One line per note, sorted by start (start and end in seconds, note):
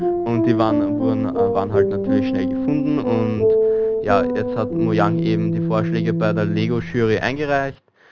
0.00 0.33 F4
0.33 0.66 E4
0.67 0.99 D4
0.99 1.33 C4
1.35 1.68 A#3
1.72 2.06 G3
2.06 3.02 C4
3.02 3.36 B3
3.39 4.06 A3
4.07 4.70 B3
4.70 6.72 E3